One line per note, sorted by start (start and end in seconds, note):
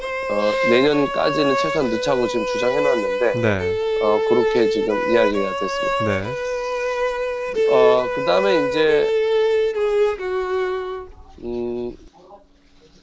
0.00 0.88 C5
0.91 1.79 C#5
1.79 3.55 B4
3.59 4.89 A4
4.89 5.33 B4
5.33 6.21 C#5
6.23 7.54 B4
7.54 7.97 A4
7.97 8.86 B4
8.87 9.74 A4
9.74 10.18 G#4
10.18 11.07 F#4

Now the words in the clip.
어, 내년까지는 최소한 넣자고 지금 주장해 놨는데 네. 어, 그렇게 지금 이야기가 됐습니다. 네. 어, 그 다음에 이제, 음,